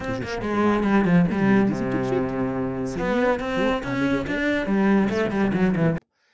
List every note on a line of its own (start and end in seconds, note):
0.00 0.21 C4
0.22 0.41 A#3
0.41 0.83 G#3
0.83 1.04 G3
1.04 1.26 F3
1.31 1.70 G3
1.70 2.98 C3
2.98 3.39 B3
3.39 3.82 C4
3.83 4.25 C#4
4.26 4.66 D4
4.66 5.09 G3
5.09 5.30 A3
5.30 5.51 G3
5.53 5.74 F#3
5.75 5.96 E3